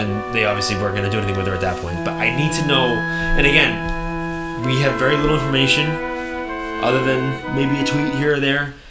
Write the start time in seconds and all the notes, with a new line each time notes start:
0.00 B3 F#4 B4 D5
0.94 D#5
1.84 E3 E4 G#5
4.61 A3 C5 E5
5.54 B3 B4 G5
5.99 F#5
6.45 A3 C5
7.38 B3 D#4 B4